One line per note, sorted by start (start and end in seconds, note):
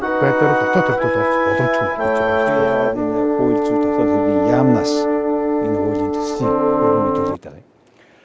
0.00 0.96 D#4
0.00 0.99 F#4
0.00 1.98 B4
0.00 0.98 F#5
0.96 1.94 E4
0.96 2.94 E4
0.96 1.97 G#5
1.97 2.93 A3
1.97 2.96 C#5
1.97 2.94 G5
2.93 6.37 D4
2.93 6.38 D4
2.93 7.35 A4
2.93 7.35 F#5
6.38 7.35 D3
6.38 7.35 C4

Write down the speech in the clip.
байдлаар дотоод хэрэгт бол оролцох боломжгүй гэж ойлгож байна. Яагаад энэ хууль зүй дотоод хэргийн яамнаас энэ хуулийн төсвийг өргөн мэдүүлээд байгаа юм?